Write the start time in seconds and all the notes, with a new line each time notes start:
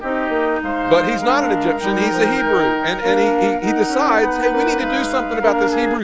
0.00 C4 D#4 G4 D#5
0.28 A#3
0.62 G#3 C5 F5
1.20 D4 A#4
1.79 G3 D#4 G5
2.11 F3
2.44 D#3
2.99 A#3 D4 F5
3.60 D#4 F#5
3.88 C#4
4.21 B3 B4
4.51 A#3
4.79 G#3 F5
5.40 A#3 D4 A#4
5.70 G#4